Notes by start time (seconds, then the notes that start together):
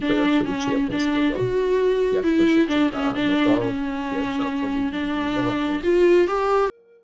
0.01 D4
0.45 C#4
0.91 D4
1.34 F#4
2.23 E4
2.68 D4
2.93 C#4
3.14 D4
3.60 C#4
4.92 D4
5.83 F4
6.27 G4